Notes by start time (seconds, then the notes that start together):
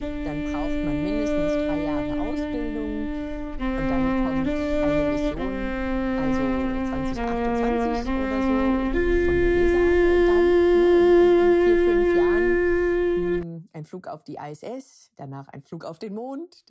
0.00 D4
3.58 C4
4.45 D4
5.37 C4
7.16 A#3
8.05 C4
8.93 F4